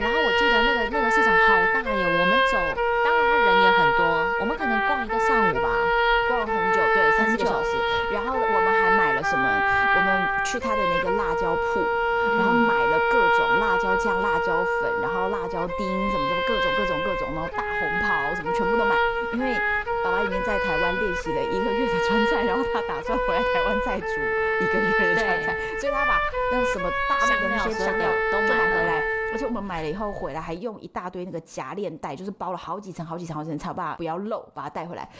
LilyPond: \new Staff \with { instrumentName = "oboe" } { \time 4/4 \tempo 4 = 65 ais'4 a'4 c''4 ais'4~ | ais'4 g'8 a'8 ais'4 a'4 | ais'4 a'4 g'4. c''8 | ais'1~ |
ais'4 c''2 gis'4 | ais'4 gis'8 ais'8 b'4 ais'4~ | ais'4 b'4 a'2 | d''8 b'8 cis''4 a'2 | }